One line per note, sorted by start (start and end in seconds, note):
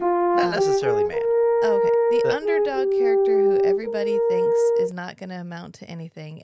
0.00 0.54 F4
0.56 0.82 G4
0.82 1.09 G#4
1.12 2.42 A#4
2.42 2.69 G#4
2.73 3.82 G4
3.83 4.91 A#4